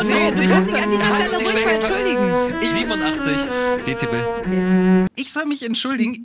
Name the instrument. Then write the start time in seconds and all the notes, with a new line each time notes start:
cello
0.00 G#3
0.34 F#3
0.65 G#3
1.25 A3
1.90 B3
2.51 E4
2.85 D#4
3.17 C#4
3.47 B3
3.80 A#3
4.45 F#3